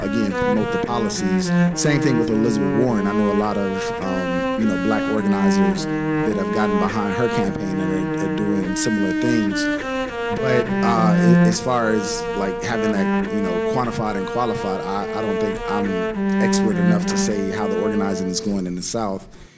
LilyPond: \new Staff \with { instrumentName = "cello" } { \time 4/4 \tempo 4 = 104 cis'8 b8 ais8 gis8 fis8 f8 dis4 | cis4 gis4 ais4 c'4 | cis'4 g4 dis4 gis4 | ais4 dis2 dis'4~ |
dis'8 d'8 c'8 ais8 a8 g8 f4 | ais2 a8 g8 a4 | ais2 a4 ais8 a8 | g4 f8 g8 a2 | }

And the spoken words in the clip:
again, promote the policies. Same thing with Elizabeth Warren. I know a lot of um, you know black organizers that have gotten behind her campaign and are, are doing similar things. But uh, as far as like having that you know quantified and qualified, I, I don't think I'm expert enough to say how the organizing is going in the South